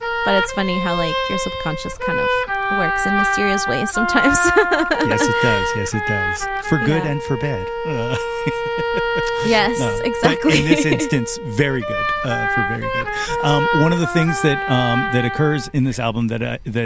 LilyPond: \new Staff \with { instrumentName = "oboe" } { \time 4/4 \tempo 4 = 122 ais'4 c''2. | b'4 g'2. | f'2 ais'2 | gis'4 g'8 gis'8 ais'2~ |
ais'1~ | ais'1 | d''4 g'4 c''8 gis'8 ais'4~ | ais'8 f'8 g'2. | }